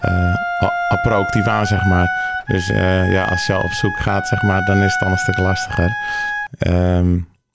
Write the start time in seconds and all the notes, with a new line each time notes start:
0.00 F5
1.60 F#5
2.46 G#5
4.06 F#5
5.68 G#5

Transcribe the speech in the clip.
al proactief aan, zeg maar. Dus ja, als je op zoek gaat, zeg maar, dan is het dan een stuk lastiger. Um,